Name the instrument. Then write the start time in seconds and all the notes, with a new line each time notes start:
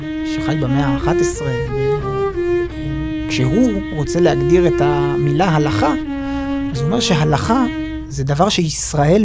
viola
0.00 D#4
0.66 C#4
1.01 F4
1.35 A#4
1.67 G#4
2.02 G4
2.34 F4
2.71 D#4
4.05 F4
5.43 D#4
6.05 C#4
6.75 A#3
7.42 D#4